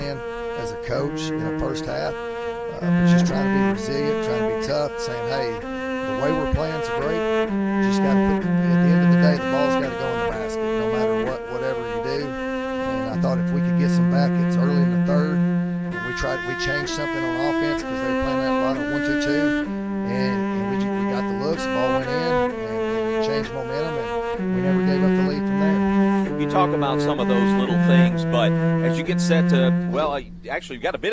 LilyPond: \new Staff \with { instrumentName = "cello" } { \time 4/4 \tempo 4 = 64 ais4 dis4 ais4 f8 g8 | a4 ais4 c'4 ais8 a8 | g4 f4 c'8 ais8 a4 | ais4 c'4 f2~ |
f4 f'4 e'4 c'4 | d'4 g2 c'8 b8 | a4 ais4 fis4 g4 | d4 g8 f8 e4 f4 | }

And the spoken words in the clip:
in as a coach in a first half. Uh, but just trying to be resilient, trying to be tough, saying, "Hey, the way we're playing is great. Just got to put the at the end of the day, the ball's got to go in the basket, no matter what, whatever you do." And I thought if we could get some back, it's early in the third, and we tried, we changed something on offense because they were playing a lot of one-two-two, and and we we got the looks, the ball went in, and and it changed momentum, and we never gave up the lead from there. You talk about some of those little things, but as you get set to, well, actually, you've got a bit